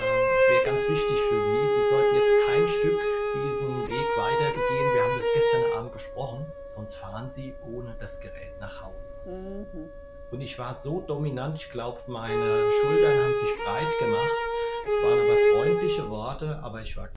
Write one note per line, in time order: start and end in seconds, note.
0.00 0.64 C5
0.64 3.87 G#4
3.90 4.54 A#4
4.55 5.20 B4
5.20 5.82 A#4
5.82 12.26 C#5
12.26 13.55 G#4
13.57 14.84 A#4
14.84 16.13 G#4